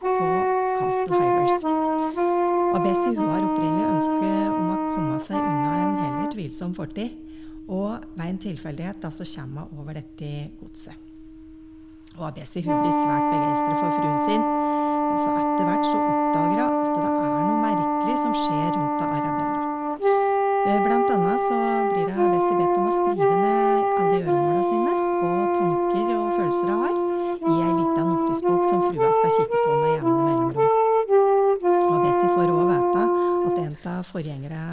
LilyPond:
\new Staff \with { instrumentName = "saxophone" } { \time 4/4 \tempo 4 = 57 fis'4 f'8 dis'8 f'4 dis'4~ | dis'4 d'4 dis'2~ | dis'1 | d'1~ |
d'2. g'4~ | g'4 f'4 g'4 f'4~ | f'2 e'4 f'8 a'8 | ais'8 e'8 a'8 g'8 f'2 | }